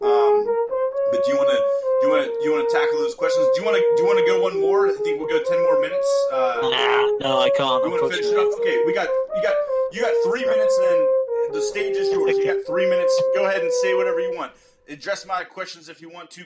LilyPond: \new Staff \with { instrumentName = "horn" } { \time 4/4 \tempo 4 = 133 gis'4 ais'8 c''8 cis''2 | c''4 ais'2 c''4 | ais'2 g'4 gis'8 ais'8 | c''4 cis''4 c''8 ais'8 gis'4 |
cis''4 c''8 ais'8 gis'4 ais'4 | c''8 dis''8 d''8 c''8 ais'4 c''4~ | c''4 ais'8 gis'8 g'2 | c''2 b'2 | }